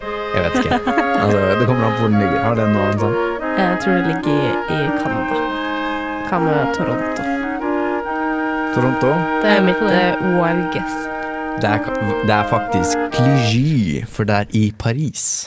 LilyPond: <<
  \new Staff \with { instrumentName = "flute" } { \time 4/4 \tempo 4 = 142 dis''2 f''4 dis''4 | gis''4 f''4 dis''4 cis''4 | dis''4 f''8 fis''8 gis''4 g''4~ | g''4 gis''2 g''8 f''8 |
dis''4 f''8 fis''8 gis''4 g''4~ | g''1~ | g''1~ | g''4 f''2 dis''4 | }
  \new Staff \with { instrumentName = "oboe" } { \time 4/4 c''2 cis''4 c''4 | dis''4 cis''4 c''4 ais'4 | gis'2 ais'2 | c''2. ais'4~ |
ais'8 gis'4. ais'2~ | ais'1~ | ais'1 | c''2 ais'8 gis'8 g'4 | }
  \new Staff \with { instrumentName = "clarinet" } { \time 4/4 gis'1~ | gis'2~ gis'8 fis'8 f'4 | dis'4 cis'8 dis'8 f'4 dis'4~ | dis'2. cis'4 |
dis'4 cis'8 dis'8 f'4 dis'4~ | dis'1~ | dis'1~ | dis'2 d'4 ais4 | }
  \new Staff \with { instrumentName = "bassoon" } { \time 4/4 gis2 cis'4 gis4 | c'4 cis'4 gis4 ais4 | c'4 cis'4 d'4 dis'8 d'8 | c'8 ais8 gis2 ais4 |
c'4 cis'4 d'4 dis'4~ | dis'4 dis2.~ | dis2 dis'4. d'8 | c'8 ais8 gis4 ais4 dis4 | }
>>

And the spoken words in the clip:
Jeg vet ikke. Altså, det kommer an på hvor den ligger. Har det noe annet seg? Jeg tror det ligger i Canada. Hva med Toronto? Toronto? Det er mitt på det. eh, wild guess. Det er, det er faktisk Clichy, for det er i Paris.